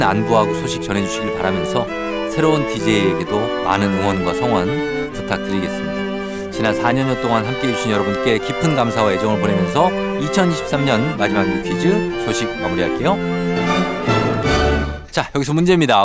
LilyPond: <<
  \new Staff \with { instrumentName = "violin" } { \time 4/4 \tempo 4 = 129 b'2 cis''4 d''4 | e''8 d''8 cis''4 b'4 d''4 | e''2 fis''4 d''4~ | d''2 c''4 e''4 |
g''4 e''4 f''4 e''4 | d''2 e''4 f''4 | g''4 a''4 g''2 | f''2. e''4 | }
  \new Staff \with { instrumentName = "violin" } { \time 4/4 gis'2 a'2 | b'4 a'4 g'4 fis'4 | b'4 a'2 g'4~ | g'2. c''4 |
d''4 c''4 d''4 c''4~ | c''4 b'4 c''2 | ais'4 a'4 d''4 c''8 g'8 | a'2 gis'4 a'4 | }
  \new Staff \with { instrumentName = "viola" } { \time 4/4 e'2. fis'4 | e'2. d'4~ | d'4 cis'4 d'8 c'8 b4~ | b2 e'4 g'4~ |
g'1 | a'4 g'2 c'8 d'8 | e'4 f'2 e'4 | c'2 b4 cis'4 | }
  \new Staff \with { instrumentName = "cello" } { \time 4/4 e2 a4 gis8 fis8 | gis4 a4 e4 b4 | g4 a4 d4 g4~ | g2 c4 c'4 |
b4 c'4 b4 c'4 | f4 g4 c'8 ais8 a4 | g4 f4 ais4 c'4 | f2 d4 a4 | }
>>